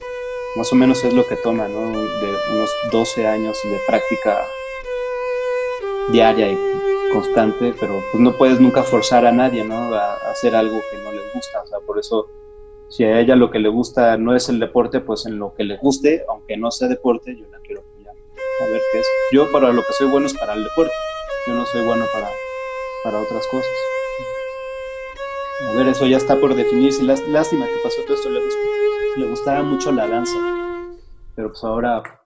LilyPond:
\new Staff \with { instrumentName = "violin" } { \time 4/4 \tempo 4 = 62 b'2 d''4 c''4~ | c''4 b'4 g'2 | c''2 cis''2 | gis'1~ |
gis'2. c''4 | cis''4 dis''4 cis''4 c''4~ | c''2 cis''4 gis'4 | ais'4 gis'4. fis'8 f'4 | }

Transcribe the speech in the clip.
Más o menos es lo que toma, ¿no? De unos 12 años de práctica diaria y constante, pero pues no puedes nunca forzar a nadie, ¿no? A, hacer algo que no le gusta. O sea, por eso, si a ella lo que le gusta no es el deporte, pues en lo que le guste, aunque no sea deporte, yo la quiero apoyar. A ver qué es. Yo para lo que soy bueno es para el deporte. Yo no soy bueno para para otras cosas. A ver, eso ya está por definir. Si lástima que pasó todo esto, le gusta. Le gustaba mucho la danza, pero pues ahora